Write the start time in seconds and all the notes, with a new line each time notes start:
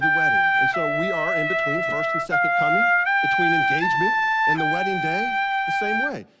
0.00 G5
0.73 E5
2.30 F5
3.05 G5
3.80 A5
4.57 G5